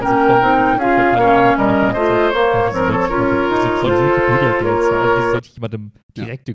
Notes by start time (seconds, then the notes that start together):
0.00 A#3 C#4 A#4 G5
0.40 C4 D#4
0.75 C#4 F4 G#4 F5
1.16 A#3 C#4 C#5
1.57 G3 A#4 D#5
1.92 A3 F4 C5
2.29 A#3 C#5
2.70 F3 C4 A#4
2.92 A4
3.08 C#4 F4 A#4
3.49 D#4
3.85 F4 A4 C5
4.62 A#3 A#4 C#5